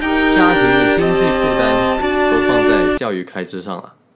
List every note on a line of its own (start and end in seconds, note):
0.00 0.50 D#4
0.00 1.99 G4
0.00 0.99 A#4
0.00 0.99 G5
0.51 0.99 D4
0.99 1.99 C4
0.99 1.99 D#5
0.99 2.98 A5
1.99 2.98 D4
1.99 2.98 F#4
1.99 2.98 D5